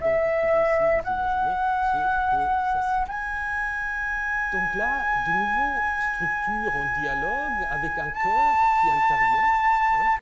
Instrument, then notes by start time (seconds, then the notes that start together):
flute
0.00 E5
1.04 F#5
3.07 G#5
8.14 A5